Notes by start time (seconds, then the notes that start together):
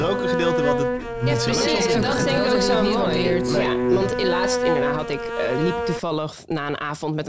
0.00 B3
1.01 A#3
1.99 B3
3.03 B2
4.00 B3
5.00 A#3